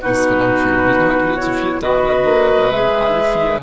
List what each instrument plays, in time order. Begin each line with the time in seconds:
0.00 bassoon B2, clarinet D#4, oboe F#4, flute B4
1.35 clarinet E4, flute C#5
1.80 bassoon B3, clarinet F#4, oboe B4, flute D#5
2.24 bassoon A#3
2.70 bassoon G#3, clarinet G#4, flute E5